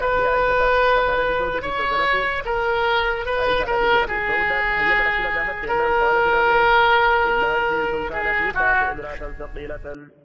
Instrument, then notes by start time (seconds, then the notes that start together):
oboe
0.00 B4
1.62 C#5
2.45 A#4
3.25 B4
3.66 A#4
4.07 G#4
5.68 A#4
8.12 G#4
8.54 F#4